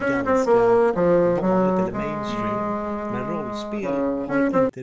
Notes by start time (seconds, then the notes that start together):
0.00 C#4
0.25 C4
0.45 A#3
0.94 F3
1.41 F#3
1.93 G#3
3.81 C#3
4.27 C#4
4.52 C4